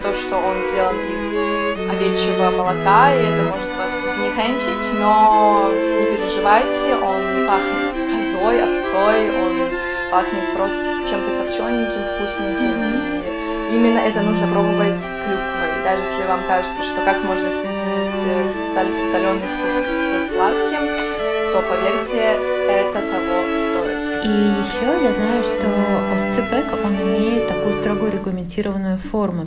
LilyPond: <<
  \new Staff \with { instrumentName = "violin" } { \time 4/4 \tempo 4 = 68 b'4. cis''8 dis''4 e''4 | fis''4 e''4 c''4 d''4 | e''8 f''8 g''2 a''4~ | a''4 g''2 a''4~ |
a''4 g''4 a''2 | ais''8 a''4. g''4 fis''4 | e''4 d''4 e''4 fis''4~ | fis''4 e''4. d''4. | }
  \new Staff \with { instrumentName = "violin" } { \time 4/4 fis'4 gis'4 a'4 gis'4 | b'2 a'4. g'8~ | g'4 c''2. | d''2. cis''4 |
d''4 e''2 d''4~ | d''4. cis''8 b'4 a'8 d''8~ | d''8 cis''8 b'4 a'2 | b'2 a'2 | }
  \new Staff \with { instrumentName = "viola" } { \time 4/4 dis'4 e'4 fis'4 b4 | d'4 b4 e'4 d'4 | c'8 d'8 e'8 f'8 g'8 e'8 f'4~ | f'2 e'8 d'8 e'4 |
f'4 g'2 fis'4 | g'8 fis'8 e'4 d'8 e'8 fis'16 g'16 a'8~ | a'8 g'8 fis'4 e'4 d'4~ | d'2 cis'4 fis'4 | }
  \new Staff \with { instrumentName = "cello" } { \time 4/4 b8 ais8 gis4 fis4 e4 | b4 gis4 a4 b4 | c'4. d'8 e'8 c'8 f'8 e'8 | d'8 c'8 ais2 a4 |
f4 c'2 d'4 | g4 a4 b8 cis'8 d'4 | a4 b4 cis'4 d'8 cis'8 | b8 a8 g4 a4 d4 | }
>>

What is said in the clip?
то, что он сделан из овечьего молока, и это может вас зniechęcić, но не переживайте, он не пахнет козой, овцой, он пахнет просто чем-то копчененьким, вкусненьким, mm-hmm. и именно это нужно пробовать с клюквой. Даже если вам кажется, что как можно соединить э, соль- соленый вкус со сладким, то поверьте, это того стоит. И еще я знаю, что осципек, он имеет такую строгую регламентированную форму,